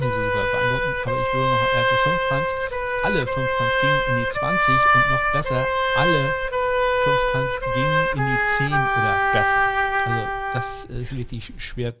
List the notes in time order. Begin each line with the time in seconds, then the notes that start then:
0.00 B4
1.06 C5
2.70 B4
3.26 C5
4.34 D5
5.44 C5
6.51 B4
7.61 C5
8.17 G#4
8.70 G4